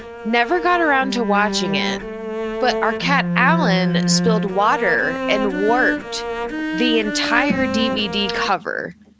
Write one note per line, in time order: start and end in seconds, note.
0.00 1.00 A#3
1.00 2.00 G3
2.00 3.00 A3
3.01 4.49 F3
4.49 4.99 A#3
5.00 5.50 C4
5.50 6.00 D4
6.00 6.50 A#3
6.50 7.00 D#4
7.03 7.49 D4
7.49 7.99 C4
7.99 8.49 A#3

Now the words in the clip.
Never got around to watching it. But our cat Alan spilled water and warped the entire DVD cover.